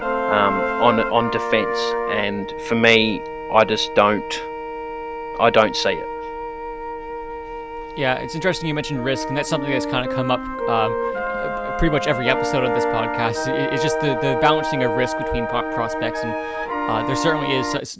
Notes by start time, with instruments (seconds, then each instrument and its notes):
0.00 bassoon A3, trombone C4, flute C5, trumpet F5
1.12 bassoon A#3, trombone F4, flute A#4, trumpet D5
2.22 bassoon D#3, trombone D#4, trumpet G5
8.93 bassoon D#4
9.48 bassoon D4
10.02 bassoon C4, flute C5
10.58 bassoon A#3
11.12 bassoon G#3, trumpet F5
12.22 bassoon A#3, trombone D4, flute A#4
13.33 bassoon D#3, trombone D#4, trumpet G5
15.57 bassoon D#4
16.12 trumpet G#5
16.68 bassoon D4, trombone F4, trumpet A#5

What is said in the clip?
um, on on defense, and for me, I just don't I don't see it. Yeah, it's interesting you mentioned risk, and that's something that's kind of come up um, pretty much every episode on this podcast. It's just the the balancing of risk between prospects, and uh, there certainly is